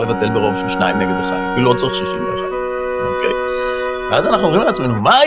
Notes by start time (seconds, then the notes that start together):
0.00 F#3 C#4 A#4 F#5
1.66 F#4 C#5
2.48 B3 B4 D#5
4.18 B2